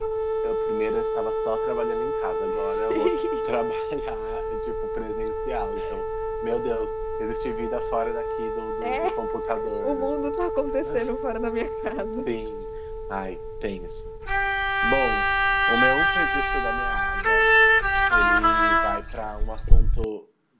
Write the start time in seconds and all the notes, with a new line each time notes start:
0.00 A4
14.26 G4
17.24 A4
17.82 G4
18.10 F4
18.42 E4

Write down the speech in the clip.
eu primeiro eu estava só trabalhando em casa, agora eu vou trabalhar, tipo, presencial. Então, meu Deus, existe vida fora daqui do, do, do É, computador, o né? mundo tá acontecendo fora da minha casa. Sim. Ai, tenso. Bom, o meu perdi o fio da meada. Ele vai para um assunto